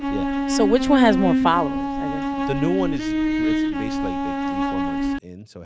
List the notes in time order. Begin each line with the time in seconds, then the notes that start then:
0.00 C#4
0.76 C4
1.53 C#4
2.99 D#4
3.72 C#4